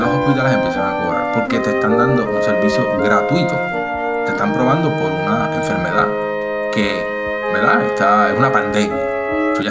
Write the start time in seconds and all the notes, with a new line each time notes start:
0.00 D4 F4 B4 G5
0.37 C4 D#4 C5
0.72 B3 D4 D5
1.11 F5
1.45 C4 G4 D#5
1.85 A#3 D4 D5
2.22 G#3 D#4 C5 D#5
2.58 G3
2.96 G#3 F5
3.35 F3
3.70 A#3 D4 A#4
4.43 D#3 D#4 G5
5.90 G#3 C5 D#5
7.41 G#4
8.88 C#4 C#5 E5
9.27 D#4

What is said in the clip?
los hospitales empiezan a cobrar porque te están dando un servicio gratuito. Te están probando por una enfermedad que, ¿verdad? Está, es una pandemia. Eso ya